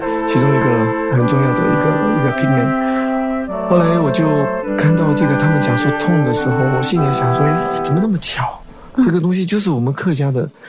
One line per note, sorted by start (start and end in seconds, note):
0.00 1.17 A3
0.00 1.15 E4
0.00 1.15 A4
0.00 1.16 C5
1.16 2.31 B3
1.16 2.33 D4
1.16 3.49 G4
1.16 2.30 D5
2.30 3.47 C4
2.30 3.49 C4
2.30 3.45 E5
3.46 4.62 F#3
3.46 4.62 A3
3.46 5.19 A4
3.46 4.04 D5
4.05 4.63 C5
4.62 5.78 G3
4.62 6.35 D4
4.62 5.78 B4
5.19 6.34 G4
5.78 6.94 D3
5.78 6.94 A4
6.35 6.91 C4
6.35 6.93 F#4
6.91 8.09 E3
6.91 8.06 B3
6.91 8.10 E4
6.91 8.10 G4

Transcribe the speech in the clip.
其中一个很重要的一个一个 pigment。后来我就看到这个他们讲说痛的时候，我心里想说，哎，怎么那么巧？这个东西就是我们客家的，